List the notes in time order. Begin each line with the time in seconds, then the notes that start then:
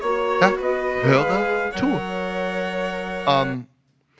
0.00 A#3 F#4 C#5
0.57 B3 B4 D#5
1.01 A#3
1.13 G#3 G#4 F5
1.71 F#3 A#4 C#5 F#5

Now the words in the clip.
Ja, höre, tue. Ähm,